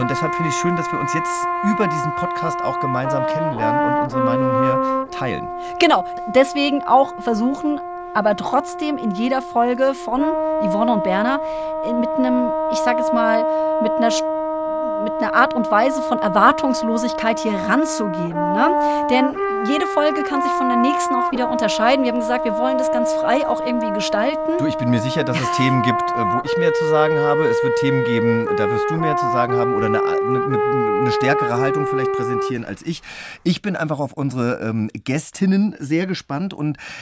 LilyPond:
\new Staff \with { instrumentName = "trombone" } { \time 4/4 \tempo 4 = 59 f'2. dis'8 d'8 | c'4 f'2.~ | f'2 dis'2~ | dis'1~ |
dis'2 d'4 g'4 | f'4 dis'2.~ | dis'4 f'4 ais'2 | gis'8 f'8 g'4 gis'4 g'4 | }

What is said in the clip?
Und deshalb finde ich schön, dass wir uns jetzt über diesen Podcast auch gemeinsam kennenlernen und unsere Meinungen hier teilen. Genau, deswegen auch versuchen, aber trotzdem in jeder Folge von Yvonne und Berner mit einem, ich sage jetzt mal, mit einer mit einer Art und Weise von Erwartungslosigkeit hier ranzugehen. Ne? Denn jede Folge kann sich von der nächsten auch wieder unterscheiden. Wir haben gesagt, wir wollen das ganz frei auch irgendwie gestalten. Du, ich bin mir sicher, dass es Themen gibt, äh, wo ich mehr zu sagen habe. Es wird Themen geben, da wirst du mehr zu sagen haben oder eine, eine, eine stärkere Haltung vielleicht präsentieren als ich. Ich bin einfach auf unsere ähm, Gästinnen sehr gespannt und